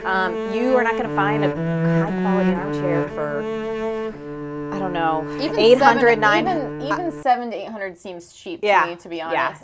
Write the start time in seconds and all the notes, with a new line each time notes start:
0.00 A3
1.04 D3
1.56 E3
2.08 F#3
2.56 D3
3.08 A3
4.13 D3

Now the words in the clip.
Um, you are not going to find a high quality armchair for, I don't know, Even 800, seven, 900. even even seven to eight hundred seems cheap Yeah, to me, to be honest.